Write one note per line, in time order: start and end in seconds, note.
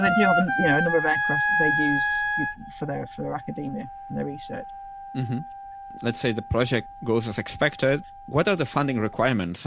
0.00 0.42 F5
0.46 0.86 G5
0.86 2.54 G#5
2.54 9.30 G5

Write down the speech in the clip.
they do have a, you know a number of aircraft that they use for their for their academia and their research. Mm-hmm let's say the project goes as expected, what are the funding requirements?